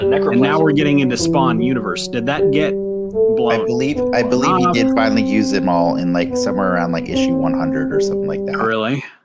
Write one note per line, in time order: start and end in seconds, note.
0.00 0.78 G3
0.78 1.17 F#3
1.18 1.56 E3
1.56 2.35 F#3
2.36 3.13 G3
3.13 3.92 A3
3.95 4.74 B3
4.74 6.29 C4
6.29 7.08 B3
7.12 7.90 C4
7.90 8.66 G3